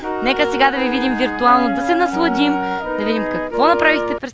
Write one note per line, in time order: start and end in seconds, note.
0.00 0.35 D#4
0.00 0.70 F#4
0.00 0.72 A#4
0.00 1.41 F#5
0.36 0.71 A#3
0.72 1.07 B3
0.72 1.41 D#4
0.72 2.12 G#4
1.07 1.41 G#3
1.41 2.81 C#4
1.41 1.76 C#4
1.41 2.09 F5
1.76 2.11 C#3
2.09 2.81 F#3
2.09 3.15 A#4
2.09 2.79 F#5
2.79 3.50 B3
2.79 3.50 D#4
2.79 3.49 D#5
3.15 3.50 G#4
3.50 4.18 A#3
3.50 4.18 F4
3.50 4.18 A#4
3.50 4.18 D5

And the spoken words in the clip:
Нека сега да ви видим виртуално, да се насладим, да видим какво направихте през